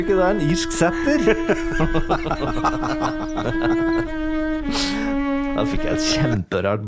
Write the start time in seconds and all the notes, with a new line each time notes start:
0.00 E4
2.33 D#4
3.48 E4
4.06 D#4
4.63 C#4
5.77 D#4